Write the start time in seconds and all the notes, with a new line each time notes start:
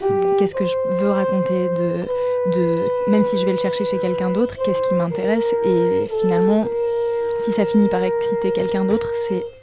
0.00 G4
0.53 C5
2.05 B4
4.57 C5
5.10 A#4
6.09 A4
6.62 A#4